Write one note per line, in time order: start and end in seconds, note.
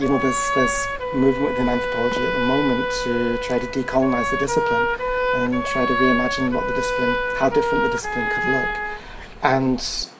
0.00 0.99 C#5
0.99 3.99 B4
4.00 4.47 C#5
4.47 4.97 A#4
4.98 5.48 B4
5.51 6.50 C#5
6.50 7.50 B4
7.50 8.00 A#4
8.03 9.03 G#4